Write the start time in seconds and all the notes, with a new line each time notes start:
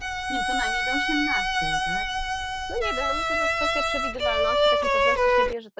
0.00 F#5
2.80 E5
4.19 D5
4.82 C#5
5.15 B4